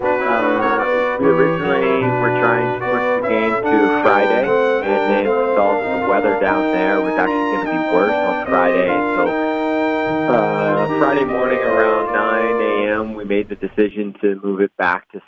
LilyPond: <<
  \new Staff \with { instrumentName = "trumpet" } { \time 4/4 \tempo 4 = 149 b'4. cis''8 d''4 cis''4~ | cis''4 b'2 d''4 | e''4 fis''4 g''4 fis''4 | g''4 f''2. |
g''4. gis''8 ais''4 g''4~ | g''4 dis''4 f''4 g''4~ | g''2~ g''8. ais''4~ ais''16 | dis''2 d''2 | }
  \new Staff \with { instrumentName = "horn" } { \time 4/4 fis'4 b'8 ais'8 b'2 | ais'4 fis'2 b'4~ | b'8 a'4. b'4 c''4 | ais'4 c''4 ais'2~ |
ais'2.~ ais'8 c''8 | d''4 c''4 ais'2~ | ais'1 | c''2 ais'2 | }
  \new Staff \with { instrumentName = "trombone" } { \time 4/4 d'8 e'8 fis'2 g'4 | fis'8 e'8 d'2 fis'4 | e'4 d'2 c'4 | d'4 c'4 d'8 dis'8 f'8 d'8 |
dis'2 f'4 dis'4 | d'4 g'4 f'4 dis'4~ | dis'2~ dis'8 f'8 g'4~ | g'4 f'2. | }
  \new Staff \with { instrumentName = "tuba" } { \time 4/4 b8 cis'8 d'8 cis'8 b4 e4 | fis4 b,2 b4 | cis'4 d'4 g4 a4 | g4 a4 ais8 c'8 d'8 ais8 |
dis'2 d'4 dis'4 | b4 c'4 d'4 dis'4~ | dis'4 dis2 dis'8 d'8 | c'8 ais8 a4 ais2 | }
>>